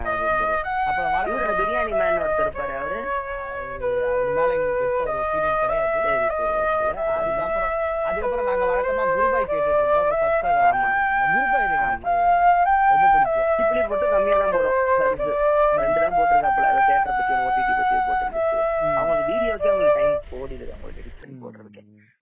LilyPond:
\new Staff \with { instrumentName = "flute" } { \time 4/4 \tempo 4 = 95 dis''4 fis''4 dis''4 e''8 dis''8 | cis''2 b'2 | dis''4 e''4 dis''4 e''4~ | e''4 b'4 c''4 d''4 |
e''8 f''8 g''2 f''4 | g''4 e''4 d''4 c''4 | d''4 e''8 f''8 g''4 fis''4~ | fis''4 e''2 d''4 | }